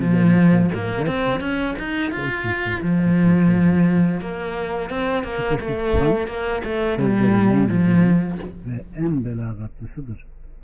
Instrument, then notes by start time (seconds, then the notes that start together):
cello
0.00 F3
0.74 A#3
1.06 C4
1.40 C#4
1.78 D#4
2.11 F4
2.81 F3
4.21 A#3
4.89 C4
5.24 A#3
5.60 A3
6.27 A#3
6.64 A3
6.99 G3
7.69 F3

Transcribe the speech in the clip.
üzerine tercih ederse işte o kimse kurtuluşa ermiştir. Şüphesiz Kur'an sözlerin en güzeli ve en belagatlısıdır.